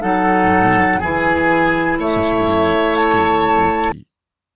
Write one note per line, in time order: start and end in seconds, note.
0.00 1.01 F#3
0.00 0.98 D#4
0.00 0.99 A4
0.00 0.99 F#5
0.99 1.98 E3
0.99 3.92 E4
0.99 1.98 G#4
0.99 1.97 G#5
1.98 3.92 A3
1.98 3.92 C#5
1.98 2.96 E5
2.96 3.92 A5